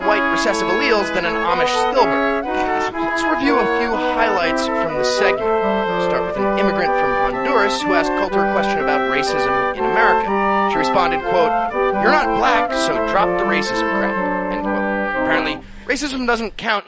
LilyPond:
<<
  \new Staff \with { instrumentName = "flute" } { \time 4/4 \tempo 4 = 123 cis''4 gis''2 fis''4 | e''4 fis''4 gis''4 fis''4~ | fis''4 e''4 dis''4 e''4 | d''2 g''4 a''4~ |
a''4 g''2. | a''4 ais''4 a''8 g''8 f''4 | g''4. f''8 e''4 d''4 | c''2 b'4 c''4 | }
  \new Staff \with { instrumentName = "oboe" } { \time 4/4 gis'4 cis''4 b'8 cis''8 dis''4 | cis''4 b'8 a'8 gis'4 cis''4 | b'8 a'8 g'8 a'8 b'4 c''4~ | c''4 b'4 d''4 e''4 |
d''8 c''8 b'4 e''4 d''4 | c''4 d''4 e''8 c''4. | d''8 b'8 c''8 d''8 g'8 c''8 a'4~ | a'2 g'2 | }
  \new Staff \with { instrumentName = "saxophone" } { \time 4/4 e'2. b'8 a'8 | gis'4 fis'4 e'2 | dis'4 e'4 fis'8 g'8 a'4~ | a'4 g'2. |
fis'4 g'2. | fis'4 g'2 a'4 | g'8 f'8 e'8 d'8 e'4 f'4 | e'4 d'2 dis'4 | }
  \new Staff \with { instrumentName = "bassoon" } { \time 4/4 cis'4 a4 gis8 a8 b4 | cis'4 dis'4 e'4 ais4 | b4 c'4 b4 a8 g8 | f4 g4 b4 c'4 |
d'4 g4 c'4 b4 | a4 g4 c'4 f'16 a8. | b8 g8 a8 b8 c'8 a8 f8 g8 | a8 g8 fis4 g4 c4 | }
>>